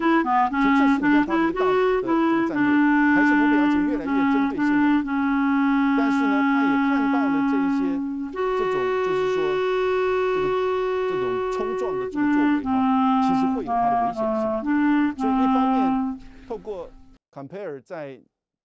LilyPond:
\new Staff \with { instrumentName = "clarinet" } { \time 4/4 \tempo 4 = 119 e'8 b8 cis'4 d'8 e'8 fis'4 | e'4 d'2. | cis'4 d'4 cis'2~ | cis'1~ |
cis'8 fis'2.~ fis'8~ | fis'1 | d'4 c'2 ais4 | a4 d'4 c'2 | }